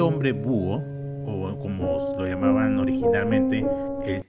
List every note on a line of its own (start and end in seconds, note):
0.00 1.80 C#3
1.80 2.40 C#4
2.40 3.00 C4
3.01 3.30 A#3
3.30 3.60 C4
3.61 4.21 C#4